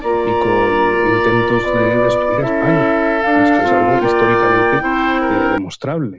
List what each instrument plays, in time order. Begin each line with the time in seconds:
0.00 bassoon A#3, clarinet F4, oboe D5, flute A#5
1.62 bassoon B3, flute D5
2.41 bassoon C#4, clarinet E4, oboe A4, flute E5
3.21 clarinet D4, bassoon D4, flute F5
3.61 bassoon C4, clarinet F4
4.00 bassoon A#3, oboe D5, flute G5
4.79 bassoon C4, clarinet E4, oboe C5
5.21 oboe A#4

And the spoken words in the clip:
y con intentos de destruir España. Y esto es algo históricamente demostrable.